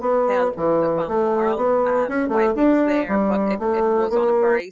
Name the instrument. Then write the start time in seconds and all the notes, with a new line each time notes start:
bassoon
0.00 B3
0.56 E3
1.07 A3
1.56 B3
2.08 C#4
2.28 A3
2.55 D4
3.08 G3
3.58 A3
4.09 A#3